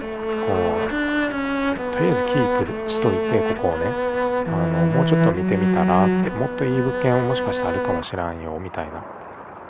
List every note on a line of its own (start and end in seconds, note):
0.00 0.90 A3
0.90 1.31 D4
1.31 1.76 C#4
1.76 2.65 B3
2.67 3.56 A3
3.56 4.46 B3
4.46 5.34 E3
5.34 6.24 F#3
6.28 8.03 B3